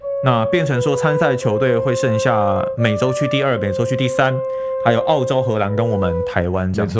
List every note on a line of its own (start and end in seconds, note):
0.00 0.70 C#5
0.70 1.40 B4
1.40 2.78 C5
2.78 3.48 D5
3.53 5.64 C5
5.66 6.34 B4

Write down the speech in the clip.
那变成说参赛球队会剩下美洲区第二、美洲区第三，还有澳洲、荷兰跟我们台湾这样子。